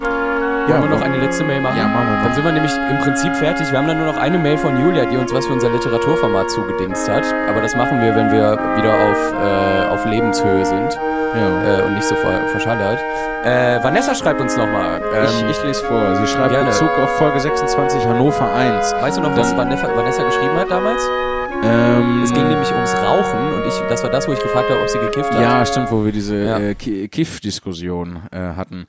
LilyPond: <<
  \new Staff \with { instrumentName = "flute" } { \time 4/4 \tempo 4 = 74 cis''2 dis''4 f''4~ | f''2~ f''8 cis''4.~ | cis''8 dis''4 f''4 dis''4 f''8~ | f''4. g''2~ g''8~ |
g''4. dis''2 f''8~ | f''4. fis''4 f''4 fis''8~ | fis''4. gis''2 fis''8~ | fis''4 dis''2 f''4 | }
  \new Staff \with { instrumentName = "oboe" } { \time 4/4 f'8 fis'8 gis'2.~ | gis'2~ gis'8 ais'4.~ | ais'8 gis'2 g'4 c''8~ | c''8 ais'2.~ ais'8~ |
ais'4. gis'4 c''4 cis''8~ | cis''2~ cis''8 b'4 ais'8~ | ais'16 b'16 cis''4 dis''4 cis''4.~ | cis''2 c''4 cis''4 | }
  \new Staff \with { instrumentName = "clarinet" } { \time 4/4 cis'2 c'4 cis'4~ | cis'4 dis'8 f'2~ f'8~ | f'8 dis'4 cis'4 dis'4.~ | dis'8 d'4 dis'2~ dis'8~ |
dis'8 ais4 dis'4 gis'4.~ | gis'4. fis'4 gis'4 cis'8~ | cis'8 fis'2 f'4 ais'8~ | ais'2 gis'2 | }
  \new Staff \with { instrumentName = "bassoon" } { \time 4/4 ais4 f4 gis4 cis4~ | cis4. cis'4 ais4.~ | ais8 c'4 cis'4 c'8 ais8 gis8~ | gis8 ais4 dis2 dis'8~ |
dis'4 cis'8 c'4 gis4 cis'8~ | cis'8 b4 ais4 gis4 fis8~ | fis8 ais4 b4 cis'4 fis8~ | fis2 gis4 cis4 | }
>>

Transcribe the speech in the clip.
Ja, Wollen wir noch eine letzte Mail machen? Ja, machen wir noch. Dann sind wir nämlich im Prinzip fertig. Wir haben dann nur noch eine Mail von Julia, die uns was für unser Literaturformat zugedingst hat. Aber das machen wir, wenn wir wieder auf, äh, auf Lebenshöhe sind ja. äh, und nicht so ver verschallert. Äh, Vanessa schreibt uns nochmal. Ähm, ich, ich lese vor. Sie schreibt gerne. Bezug auf Folge 26 Hannover 1. weißt du noch, was dann- Vanessa, Vanessa geschrieben hat damals? Ähm, Es ging nämlich ums Rauchen und ich, das war das, wo ich gefragt habe, ob sie gekifft hat. Ja, stimmt, wo wir diese Ja. äh, Ki- Kiff-Diskussion äh, hatten.